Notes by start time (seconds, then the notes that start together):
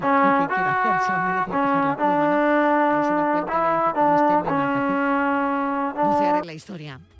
0.01 C#4
0.49 F#4
1.51 C#4
1.97 D4
3.47 E4
3.94 D4
4.48 C#4
5.95 D4